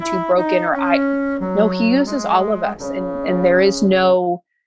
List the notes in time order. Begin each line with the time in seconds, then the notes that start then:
0.00 E4
0.37 D#4
0.71 C#4
1.39 F#3
2.05 G#3
2.79 C#3